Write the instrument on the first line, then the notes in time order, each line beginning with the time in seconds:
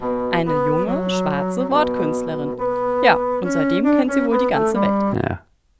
bassoon
0.00 B2
0.45 B3
0.86 F#3
1.70 B2
2.58 B3
3.42 C#4
3.83 D4
4.07 C#4
4.30 B3
4.52 A3
4.73 G3